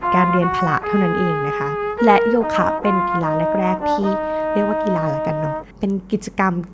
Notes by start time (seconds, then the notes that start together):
0.02 F4
0.41 F#4
0.82 G#4
1.97 A#4
2.42 D#4
2.83 F4
3.22 D#4
3.80 D4
4.03 D#4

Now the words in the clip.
การเรียนพละเท่านั้นเองนะคะและโยคะเป็นกีฬาแรก ๆ ที่เรียกว่ากีฬาละกันเนาะเป็นกิจกรรม